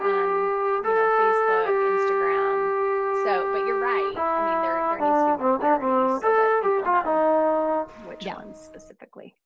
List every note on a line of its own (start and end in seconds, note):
0.00 0.83 G4
0.83 1.65 A4
1.65 4.13 G4
4.16 4.99 E4
4.99 5.38 D4
5.38 5.59 C4
5.61 5.80 D4
5.80 6.21 C4
6.22 6.62 A4
6.62 6.83 G4
6.84 7.05 F4
7.05 7.88 D#4